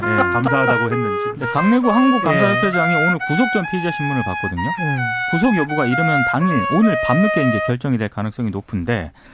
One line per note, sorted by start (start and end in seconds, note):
0.01 0.46 F4
0.47 0.90 A#4
0.90 1.36 G#4
1.40 1.56 A#4
1.56 1.79 C5
1.82 2.27 C#5
2.27 2.71 D#5
2.71 3.17 F5
3.19 3.62 F#5
3.62 4.53 G#5
4.56 4.77 A#5
4.77 4.97 G#5
4.97 5.43 F#5
5.43 5.65 G#5
5.68 5.91 F#5
5.91 6.36 F5
6.39 6.81 C#5
6.81 7.72 D#5